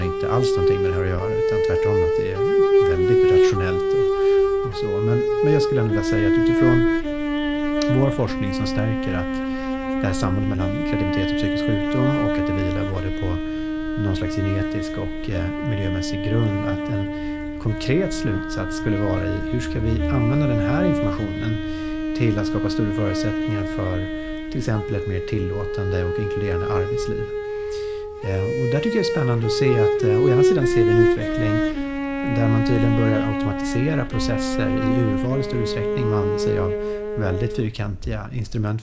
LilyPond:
\new Staff \with { instrumentName = "viola" } { \time 4/4 \tempo 4 = 51 g'4 a'4 g'8 fis'8 g'4 | gis'4 e'4 d'4 c'4~ | c'4 d'2 dis'4~ | dis'4 d'2 dis'4~ |
dis'4 d'4 dis'2~ | dis'4 gis'2. | ais'4 gis'8 fis'8 f'8 dis'8 cis'4~ | cis'4 c'4 gis2 | }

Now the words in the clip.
inte alls någonting med det här att göra utan tvärtom att det är väldigt rationellt och, och så. Men, men jag skulle ändå vilja säga att utifrån vår forskning som stärker att det här sambandet mellan kreativitet och psykisk sjukdom och att det vilar både på någon slags genetisk och eh, miljömässig grund. Att en konkret slutsats skulle vara i hur ska vi använda den här informationen till att skapa större förutsättningar för till exempel ett mer tillåtande och inkluderande arbetsliv. Eh, och där tycker jag det är spännande att se att eh, å ena sidan ser vi en utveckling där man tydligen börjar automatisera processer i urval i större utsträckning. Man använder sig av väldigt fyrkantiga instrument